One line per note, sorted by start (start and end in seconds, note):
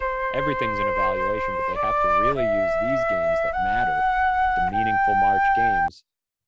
0.00 1.74 C5
1.74 2.33 D5
2.35 3.52 E5
3.52 4.70 F#5
4.71 5.88 G5